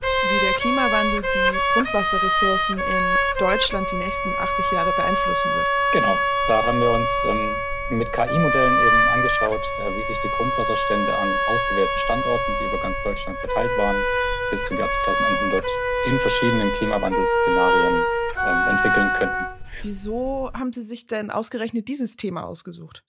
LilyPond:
\new Staff \with { instrumentName = "oboe" } { \time 4/4 \tempo 4 = 98 c''4 cis''4 c''8 cis''8 dis''4~ | dis''8 cis''4 c''8 cis''2~ | cis''1~ | cis''4. d''2 cis''8~ |
cis''1~ | cis''2 b'2 | cis''4. b'2~ b'8 | ais'2 fis'2 | }